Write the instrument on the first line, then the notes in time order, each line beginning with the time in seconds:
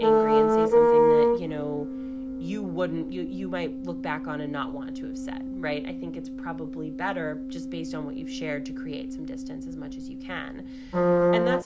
bassoon
0.00 A3
0.70 A#3
1.38 C4
10.92 F3